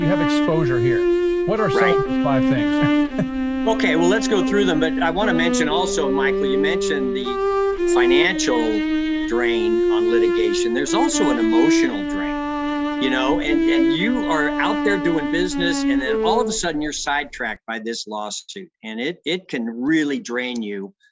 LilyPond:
\new Staff \with { instrumentName = "viola" } { \time 4/4 \tempo 4 = 116 d'4 f'2 g'4 | c'4 d'4 c'2~ | c'2 b4 g4~ | g2 g'4 f'4 |
dis'2 f'2~ | f'4 e'8 d'8 e'4 d'4~ | d'2 e'4 d'4~ | d'2 cis'4 a4 | }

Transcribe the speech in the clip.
You have exposure here. What are some right. of those five things? okay, well, let's go through them. But I want to mention also, Michael, you mentioned the financial drain on litigation. There's also an emotional drain you know and and you are out there doing business and then all of a sudden you're sidetracked by this lawsuit and it it can really drain you